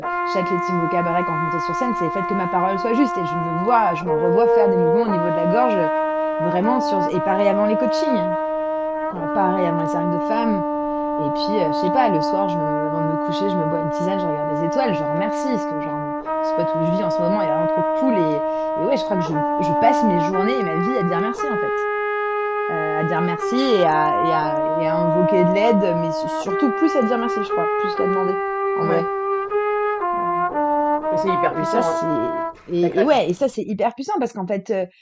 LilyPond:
\new Staff \with { instrumentName = "trombone" } { \time 4/4 \tempo 4 = 59 f'1 | ais4 dis'4. d'8 dis'4~ | dis'4 d'2.~ | d'1 |
dis'2. d'4 | g'4 gis'2 g'8 f'8 | dis'2 g'4 gis'8 g'8~ | g'4 gis'8 f'8 d'8 dis'16 f'16 e'4 | }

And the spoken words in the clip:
chaque letting au cabaret quand je montais sur scène, c'est faites que ma parole soit juste et je me vois, je me revois faire des mouvements au niveau de la gorge vraiment sur et pareil avant les coachings, pareil avant les cercles de femmes. Et puis, je sais pas, le soir, je avant de me coucher, je me bois une tisane, je regarde les étoiles, je remercie, parce que genre, mon spot où je vis en ce moment est vraiment trop cool. Et, ouais, je crois que je, passe mes journées et ma vie à dire merci, en fait à dire merci et à, et à, et à invoquer de l'aide, mais su- surtout plus à dire merci, je crois, plus qu'à demander, en Ouais. vrai. Euh, c'est hyper ça, puissant. hein. Et, ouais, et ça, c'est hyper puissant parce qu'en fait, euh,